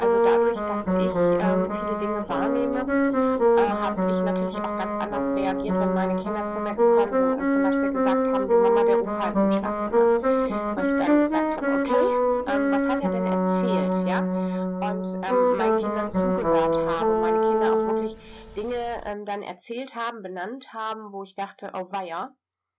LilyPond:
\new Staff \with { instrumentName = "bassoon" } { \time 4/4 \tempo 4 = 106 ais4 gis8 fis8 f8 fis8 gis4 | cis4 cis'8 c'8 ais8 gis8 fis4 | gis4 cis4 fis4 gis4 | ais8 c'8 cis'4 c'4 ais4 |
gis8 g8 gis8 ais8 c'8 gis8 cis'8 d'8 | dis'8 cis'8 b4 cis'4 fis4~ | fis2. b8 a8 | gis8 fis8 e4 a2 | }